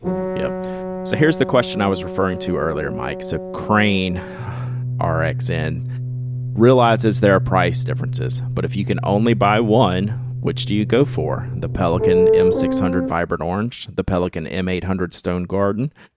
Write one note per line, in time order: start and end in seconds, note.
0.04 4.37 F#3
4.37 11.99 B2
11.99 12.53 A3
12.54 13.09 C4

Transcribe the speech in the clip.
Yep. So here's the question I was referring to earlier, Mike. So Crane RXN realizes there are price differences, but if you can only buy one, which do you go for? The Pelikan M600 Vibrant Orange, the Pelikan M800 Stone Garden,